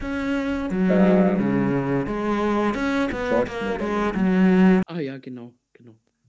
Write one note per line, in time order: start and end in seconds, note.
0.01 0.70 C#4
0.70 1.38 F#3
1.38 2.06 C#3
2.06 2.74 G#3
2.74 3.08 C#4
3.11 3.46 B3
3.46 3.79 A#3
3.79 4.14 G#3
4.14 4.83 F#3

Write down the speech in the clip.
Um, George Müller, you mean? Ah ja, genau, genau.